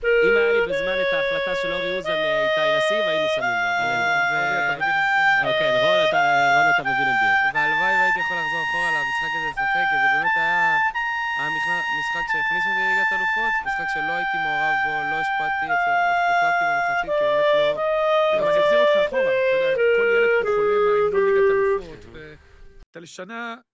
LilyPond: \new Staff \with { instrumentName = "clarinet" } { \time 4/4 \tempo 4 = 88 ais'4 cis''2 dis''4~ | dis''4 f''2 g''4 | dis''4 f''4 g''4 a''4 | ais''2 g''4 a''4 |
ais''2 a''2 | g''2. f''4~ | f''4 d''4 dis''4 d''4 | c''4 ais'4 gis'4 g'4 | }